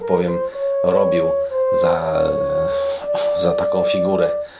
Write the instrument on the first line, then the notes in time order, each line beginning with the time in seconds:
horn
0.00 A#4
0.26 C5
0.52 C#5
1.50 C5
1.98 C#5
3.00 D5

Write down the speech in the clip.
powiem, robił za, za taką figurę.